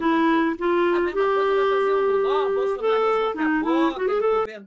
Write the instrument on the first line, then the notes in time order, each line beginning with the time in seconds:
clarinet
0.00 E4
0.58 F4
1.12 G4
2.79 A4
3.35 D#4
3.63 E4
3.96 F#4
4.07 G#4
4.20 A4